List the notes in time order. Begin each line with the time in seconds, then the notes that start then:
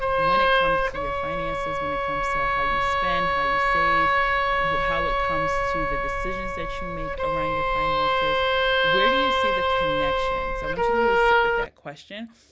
0.00 C5
0.93 C#5
7.18 C5
10.76 A#4